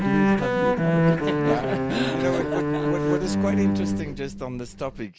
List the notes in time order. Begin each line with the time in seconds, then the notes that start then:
0.00 G3
0.38 B3
0.77 E3
1.19 D3
1.57 C3
2.43 D3
3.23 G2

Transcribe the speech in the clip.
do it, have me a part of it. Uh, you know what, what what what is quite interesting just on this topic